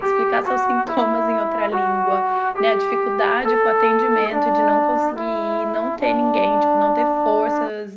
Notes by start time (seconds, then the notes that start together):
0.01 G4
0.45 F#4
0.87 E4
1.71 F#4
2.55 G4
3.44 A4
4.30 D4
5.15 E4
6.00 D4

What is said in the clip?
que explicar seus sintomas em outra língua, né? A dificuldade com o atendimento e de não conseguir ir, não ter ninguém, tipo, não ter forças,